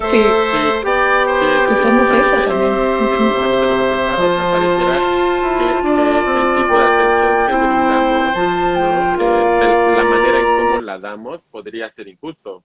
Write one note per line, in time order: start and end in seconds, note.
0.00 0.83 A3
0.00 0.81 A4
0.00 0.85 C5
0.00 0.82 E5
0.82 2.47 B3
0.82 4.15 G4
0.82 1.26 D5
0.82 2.48 G5
1.26 1.68 C5
1.68 2.49 D5
2.47 3.30 C4
2.47 5.82 C5
2.47 4.15 E5
3.33 4.16 C3
4.16 4.99 F3
4.16 7.49 F4
4.16 6.67 A5
4.99 5.41 F4
5.41 5.82 E4
5.82 6.24 D4
5.82 7.51 D5
6.25 6.66 C4
6.67 7.49 A#3
6.67 8.34 G5
7.49 8.32 C4
7.49 8.32 E4
7.49 9.17 C5
8.34 9.17 F3
8.34 10.80 F4
8.34 8.75 A5
8.75 9.16 G5
9.17 10.80 A#3
9.17 10.80 D5
9.17 10.00 F5
10.00 10.80 A#5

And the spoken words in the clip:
Sí. Sí, sí, es, Si es somos eso también. Es justamente lo que pensaba, o sea, pareciera que, que el tipo de atención que brindamos, ¿no? Eh, de la manera en cómo la damos podría ser injusto.